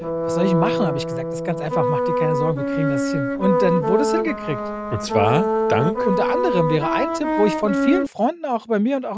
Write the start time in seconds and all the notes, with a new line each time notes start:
0.00 E3
1.68 B3
2.54 C#4
3.40 B3
3.81 A3
4.26 G#3
5.08 A3
5.93 B3
6.79 E4
7.21 D#4
7.63 C#4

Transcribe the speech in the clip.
was soll ich machen? Habe ich gesagt, das ist ganz einfach, mach dir keine Sorgen, wir kriegen das hin. Und dann wurde es hingekriegt. Und zwar dank. Unter anderem wäre ein Tipp, wo ich von vielen Freunden, auch bei mir und auch